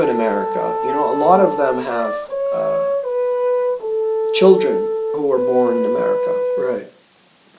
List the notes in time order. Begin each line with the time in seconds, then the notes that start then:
0.01 A4
1.88 D5
2.28 C#5
3.03 B4
3.80 A4
5.32 B4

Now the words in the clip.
in America, you know, a lot of them have uh, children who were born in America. Right.